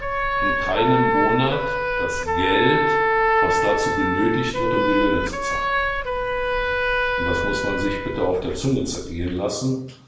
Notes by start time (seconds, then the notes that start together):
0.00 C#5
0.75 A4
1.50 B4
2.26 A4
4.53 B4
5.31 C#5
6.04 B4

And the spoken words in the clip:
in keinem Monat das Geld, was dazu benötigt wird, um die Löhne zu zahlen. Und das muss man sich bitte auf der Zunge zergehen lassen.